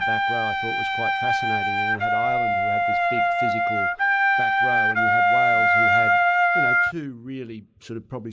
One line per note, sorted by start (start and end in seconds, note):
0.00 1.97 G5
2.00 3.97 F5
3.98 4.95 G5
4.95 6.92 F5